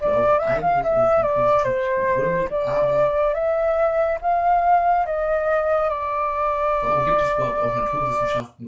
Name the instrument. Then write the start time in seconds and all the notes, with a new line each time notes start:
flute
0.00 D5
0.38 E5
0.61 F5
0.83 E5
1.22 D5
1.64 C5
2.49 D5
3.33 E5
4.21 F5
5.06 D#5
5.89 D5